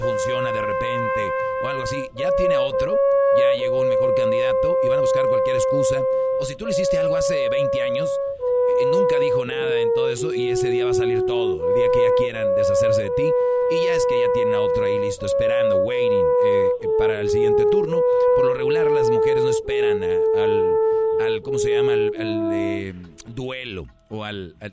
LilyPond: \new Staff \with { instrumentName = "horn" } { \time 4/4 \tempo 4 = 84 c''2. cis''8. c''16 | cis''4 c''2.~ | c''4~ c''16 cis''2~ cis''8 b'16~ | b'4~ b'16 ais'4 fis'4.~ fis'16~ |
fis'16 b'4 cis''4 b'4.~ b'16~ | b'4~ b'16 cis''4 b'4~ b'16 a'8 | gis'4 b'4 a'4. gis'8 | a'2 gis'4 e'4 | }